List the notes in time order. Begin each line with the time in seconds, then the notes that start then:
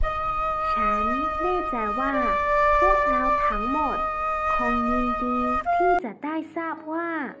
0.02 D#5
2.12 D5
3.51 D#5
5.65 F5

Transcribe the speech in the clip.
ฉันแน่ใจว่าพวกเราทั้งหมดคงยินดีที่จะได้ทราบว่า